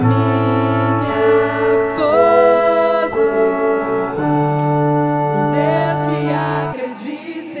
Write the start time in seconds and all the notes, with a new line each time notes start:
0.00 A2 C#4 E4 A4
1.05 A3 A4 E5
2.07 G#3 B3 B4
2.58 E4
3.12 A3 C#4 A4
4.15 D3 D4 F#5
6.23 E4